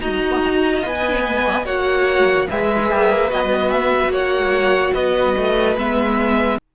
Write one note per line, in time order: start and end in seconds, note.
0.00 0.82 D#4
0.00 0.83 F#4
0.00 1.65 D#5
0.00 0.83 A#5
0.84 1.64 B3
0.84 1.65 B4
0.84 1.65 G#5
1.64 2.47 A#3
1.64 2.47 F#4
1.64 2.47 C#5
1.64 2.47 F#5
2.48 2.91 G#3
2.48 3.29 G#4
2.48 4.11 B4
2.48 3.30 E5
2.91 3.31 A#3
3.29 4.08 B3
3.29 5.76 F#4
3.29 3.70 D#5
3.70 4.11 E5
4.08 4.90 A#3
4.08 4.94 C#5
4.08 4.93 F#5
4.93 5.35 B3
4.93 6.58 B4
4.93 5.76 D#5
5.36 5.76 A3
5.76 6.58 G#3
5.76 6.58 B3
5.76 6.58 E5